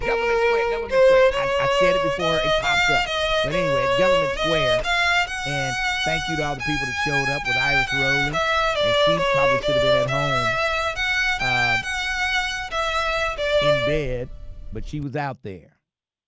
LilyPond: \new Staff \with { instrumentName = "violin" } { \time 4/4 \tempo 4 = 137 ais'2 c''4 cis''4~ | cis''4 dis''4 f''4 dis''4 | cis''2 dis''4 f''4 | fis''2. gis''4~ |
gis''4 g''4 fis''4 e''4 | d''4 cis''4 d''4 e''4~ | e''4 fis''4 g''4 fis''4~ | fis''4 e''4. d''4. | }